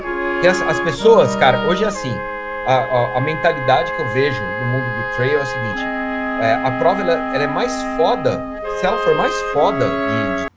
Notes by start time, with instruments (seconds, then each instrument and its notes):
0.00 bassoon C#3, clarinet F4, oboe G#4, flute C#5
0.97 bassoon G3, clarinet D#4, oboe A#4, flute D#5
1.92 bassoon G#3, oboe G#4, flute C5
5.72 clarinet C4, flute D#5
8.62 clarinet G#4, oboe C5
9.52 bassoon C#4, oboe C#5, flute E5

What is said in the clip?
Porque as, as pessoas, cara, hoje é assim, a, a, a, mentalidade que eu vejo no mundo do trail é o seguinte: é, a prova ela, ela é mais foda se ela for mais foda de, de,